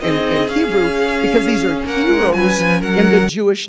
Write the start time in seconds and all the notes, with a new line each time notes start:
0.00 C4 D#4 G#4 D#5
0.48 C#4 F5
1.85 A#3 A#4 F#5
2.08 G#3
2.32 F#3 B4 G#5
2.58 F3
2.80 F#3 A#4 F#5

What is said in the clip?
in, in Hebrew because these are heroes in the Jewish